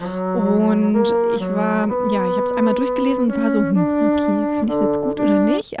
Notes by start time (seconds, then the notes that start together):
0.00 F#3
0.93 A#3
1.39 F#3
1.88 B3
3.27 C#4
3.74 D4
4.66 D3
5.16 D4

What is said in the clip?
Und ich war, ja, ich habe es einmal durchgelesen und war so, hm, okay, finde ich es jetzt gut oder nicht?